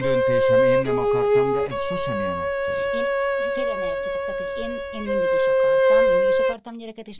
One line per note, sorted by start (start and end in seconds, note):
0.00 0.85 C5
0.85 1.69 G#4
1.69 5.06 C#5
5.06 6.53 C5